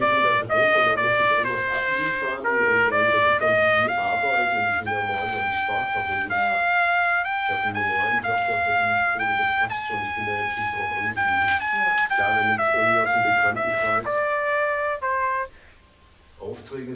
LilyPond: \new Staff \with { instrumentName = "trumpet" } { \time 4/4 \tempo 4 = 124 d''4 dis''4 d''4 c''4~ | c''4 ais'4 d''4 dis''4 | f''2 g''2~ | g''4 f''2 g''4 |
gis''4 f''2 g''4 | gis''2. g''4 | gis''4 g''4 e''4 f''4 | e''4 d''2 c''4 | }